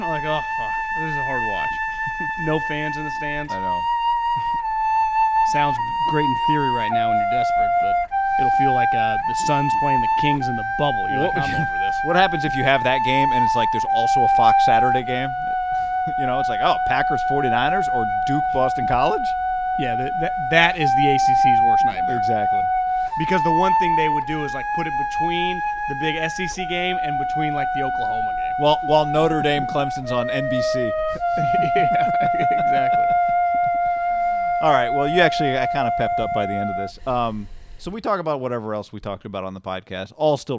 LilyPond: \new Staff \with { instrumentName = "flute" } { \time 4/4 \tempo 4 = 52 a''2. ais''4 | a''4 ais''4 f''4 g''4 | a''4 g''2 a''4 | g''4 fis''2.~ |
fis''2 g''4 fis''4 | a''4 gis''2 fis''4~ | fis''2 dis''4 f''4~ | f''1 | }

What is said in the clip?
Like, oh fuck, this is a hard watch. no fans in the stands. I know. Sounds great in theory right now when you're desperate, but it'll feel like uh, the Suns playing the Kings in the bubble. You're like, What- I'm over this. What happens if you have that game and it's like there's also a Fox Saturday game? you know, it's like, oh, Packers 49ers or Duke Boston College? Yeah, that, that that is the ACC's worst nightmare. Exactly. Because the one thing they would do is like put it between the big SEC game and between like the Oklahoma game. While while Notre Dame Clemson's on NBC. yeah, exactly. All right. Well, you actually got kind of pepped up by the end of this. Um, so we talk about whatever else we talked about on the podcast, all still